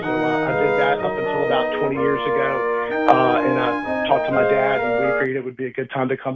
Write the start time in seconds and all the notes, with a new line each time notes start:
0.00 D#3 D#4 A#4 F#5
0.48 G#3 B4 F5
0.98 F#3 A#4 D#5
1.24 D4
1.44 B3 D#4
1.69 G#4
1.91 A#3 F4 A#4 D5
2.89 D#4 G5
3.35 D4 F4 G#5
3.84 C4 D#4 D#5
4.07 A#3 G5
4.30 G#3 C5 F5
4.77 A#3 A#4 D5
5.03 G#4